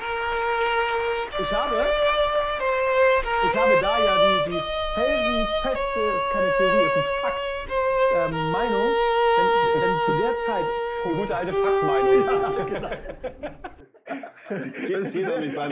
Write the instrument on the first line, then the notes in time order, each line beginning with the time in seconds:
violin
0.00 A#4
1.32 D5
2.59 C5
3.23 A#4
3.53 C5
3.82 D5
4.51 D#5
5.74 C#5
7.69 C5
8.31 A#4
11.49 G4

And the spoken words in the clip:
Ich habe, ich habe da ja die, die felsenfeste, ist keine Theorie, ist ein Fakt, ähm, Meinung, wenn, wenn zu der Zeit. Eine gute alte Faktmeinung. Ja, genau. Das sieht doch nicht sein.